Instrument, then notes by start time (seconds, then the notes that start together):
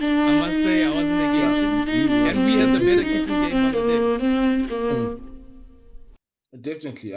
viola
0.00 D4
0.45 D#4
0.93 D4
1.86 D#4
2.07 D4
2.34 C4
2.79 F4
3.02 D#4
3.29 D4
3.49 C4
3.73 A#3
4.19 C4
4.70 A#3